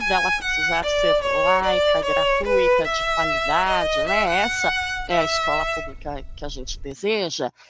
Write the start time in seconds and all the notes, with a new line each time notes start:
0.00 G#5
0.41 F#5
0.83 D5
1.21 C#5
1.63 D5
2.02 C#5
2.45 B4
2.84 E5
3.66 D#5
4.07 E5
4.26 F#5
5.10 E5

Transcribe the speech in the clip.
dela precisar ser laica, gratuita, de qualidade, né? Essa é a escola pública que a gente deseja.